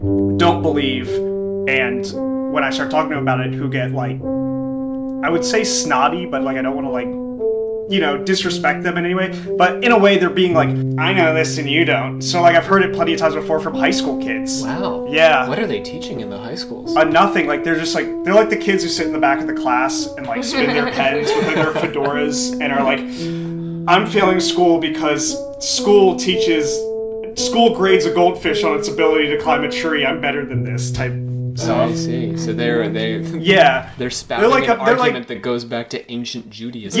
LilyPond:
\new Staff \with { instrumentName = "tuba" } { \time 4/4 \tempo 4 = 57 g,4 g4 c'4 c4 | c'4 b4 c'8 b8 a8 g8 | f4 g4 c2 | g4 c'4 b2 |
e'2 dis'4 cis'8 b8 | a4 b4 e4 e'8 dis'8 | cis'8 b8 a4 b8 a8 gis8 a8 | b4 b,4 e2 | }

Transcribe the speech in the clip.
don't believe, and when I start talking to them about it, who get like, I would say snotty, but like I don't want to like you know, disrespect them in any way, but in a way they're being like, I know this and you don't. So like I've heard it plenty of times before from high school kids. Wow. Yeah. What are they teaching in the high schools? Uh, nothing. Like they're just like they're like the kids who sit in the back of the class and like spin their pens with like, their fedoras and are like, I'm failing school because school teaches school grades a goldfish on its ability to climb a tree. I'm better than this type I see. So they're they Yeah. they're spouting like an a- they're like- argument that goes back to ancient Judaism.